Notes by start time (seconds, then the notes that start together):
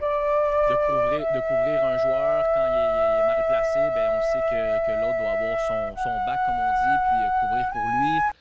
0.00 D5
1.17 E5
5.93 F#5
7.71 G#5